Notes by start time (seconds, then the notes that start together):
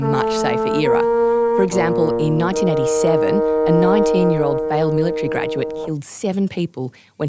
0.00 A3
0.83 A#3
1.69 A#2
2.50 D#3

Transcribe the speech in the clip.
much safer era. For example, in 1987, a 19 year old failed military graduate killed seven people when